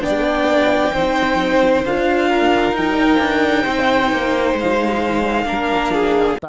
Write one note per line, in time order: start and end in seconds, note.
0.00 0.91 B3
0.00 0.91 D4
0.00 0.93 D5
0.00 1.84 G5
0.93 1.84 C4
0.93 1.85 D#4
0.93 2.28 C5
1.84 2.72 D4
1.84 2.76 F4
1.84 2.76 F5
2.28 3.63 A#4
2.72 3.17 D#4
2.72 5.45 D#4
2.72 4.58 G5
3.19 3.64 D4
3.63 4.11 C4
3.63 5.45 C5
4.11 4.53 A#3
4.53 5.44 G#3
4.59 6.38 F5
5.44 6.35 A#3
5.44 6.36 D4
5.44 5.93 A#4
5.93 6.38 G#4